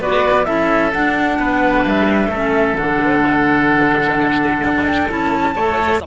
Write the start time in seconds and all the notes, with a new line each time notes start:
0.00 B3 F#4 B4 D5
0.45 C#4 E4 A4 E5
0.92 D4 F#5
1.39 B3 B4
1.86 G3 E5
2.27 A3 C#4 A4
2.76 D3 D4 F#5
4.63 D4
4.86 G5
5.08 C#4 E4 A5
5.55 A3 A4 C#5